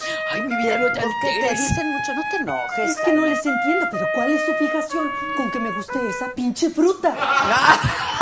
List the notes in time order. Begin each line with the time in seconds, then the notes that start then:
0.00 D#5
0.49 F5
1.03 A#5
1.48 G#5
2.46 F#5
2.71 F5
2.96 D#5
3.45 F5
3.92 D#5
4.89 C#5
5.88 B4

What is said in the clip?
Ay, mi vida, no te ¿Por qué te dicen mucho? No te enojes. Es que no les entiendo, pero ¿cuál es su fijación con que me guste esa pinche fruta?